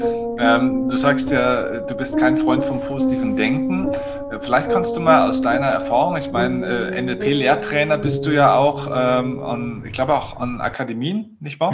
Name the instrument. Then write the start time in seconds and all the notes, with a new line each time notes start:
tuba
0.00 A#3
0.41 C4
1.26 C#4
2.12 D#4
2.55 C#4
2.97 C4
3.83 C#4
4.66 A#3
5.06 C4
5.49 C#4
6.35 F#3
7.18 G#3
8.03 C#3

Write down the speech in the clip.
Ähm, du sagst ja, du bist kein Freund vom positiven Denken. Äh, vielleicht kannst du mal aus deiner Erfahrung, ich meine, äh, NLP-Lehrtrainer bist du ja auch, ähm, an, ich glaube auch an Akademien, nicht wahr?